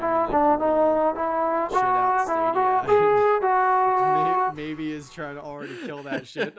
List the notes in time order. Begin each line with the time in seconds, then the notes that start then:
0.00 E4
0.31 D4
0.59 D#4
1.14 E4
1.73 F#4
2.27 E4
2.54 F#4
2.87 G#4
3.41 F#4